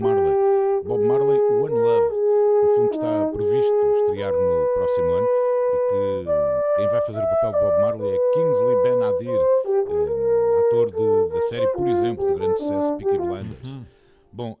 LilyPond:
\new Staff \with { instrumentName = "horn" } { \time 4/4 \tempo 4 = 143 g'2 gis'2 | ais'4 gis'2 dis'4 | gis'2 b'2~ | b'2. d''4~ |
d''4 e''4 d''4 b'4~ | b'2 c''4 g'8 gis'8 | ais'2 a'4 ais'8 c''8 | f'4 g'8 a'8 d'4 g'8 f'8 | }